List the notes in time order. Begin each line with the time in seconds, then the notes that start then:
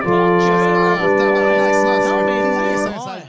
0.00 F3 F4 A4 D5
0.98 G3 D4 B4